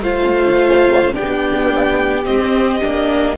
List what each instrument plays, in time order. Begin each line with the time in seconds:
0.00 cello A3, viola F4, violin C5 F5
1.13 cello B3, viola D4, violin G4 G5
2.25 viola C4, cello C4, violin D#5
2.81 cello A#3, viola D4